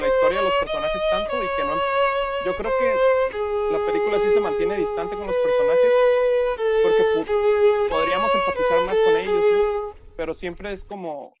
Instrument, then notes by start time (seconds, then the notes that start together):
violin
0.00 C5
0.33 C#5
0.66 D#5
1.28 C#5
2.64 C5
3.32 G#4
5.27 B4
6.57 A4
7.26 G#4
7.91 C#5
8.55 B4
8.90 A4
9.25 G#4